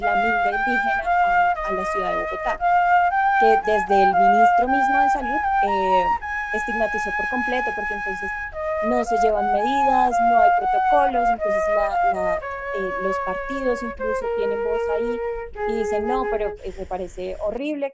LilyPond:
\new Staff \with { instrumentName = "flute" } { \time 4/4 \tempo 4 = 116 f''4 g''4 f''4 dis''4~ | dis''4 f''4 g''4 gis''8 g''8 | f''4 g''4 gis''8 g''8 ais''4 | gis''1~ |
gis''8 dis''4 f''8 fis''8 gis''4 f''8~ | f''8 fis''4 f''8 dis''4 f''8 dis''8 | cis''2. c''8 ais'8~ | ais'2 gis'2 | }